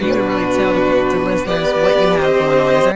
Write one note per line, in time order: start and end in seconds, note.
0.00 1.45 B2
0.00 1.46 D4
0.00 1.47 F#4
0.00 1.46 B4
1.45 2.18 B3
1.45 2.92 G4
1.45 2.19 B4
1.45 2.20 D5
2.19 2.92 C4
2.19 2.92 C5
2.19 2.92 D#5